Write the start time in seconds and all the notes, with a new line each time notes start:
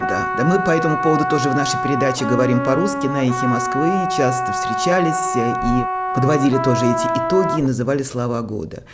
0.00 F#4
2.18 C#4
3.28 F#4
6.51 E4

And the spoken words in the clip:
Да, да, мы по этому поводу тоже в нашей передаче говорим по-русски на «Эхе Москвы», часто встречались и подводили тоже эти итоги и называли слова года.